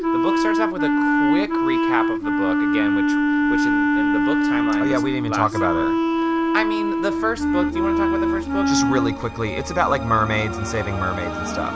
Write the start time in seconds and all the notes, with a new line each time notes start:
0.00 E4
0.74 D4
1.46 E4
2.20 D4
5.50 E4
7.35 D4
7.71 E4
8.43 C#4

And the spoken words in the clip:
The book starts off with a quick recap of the book again, which which in in the book timeline. Oh, yeah, we didn't even talk about it. I mean, the first book. Do you want to talk about the first book? Just really quickly, it's about like mermaids and saving mermaids and stuff.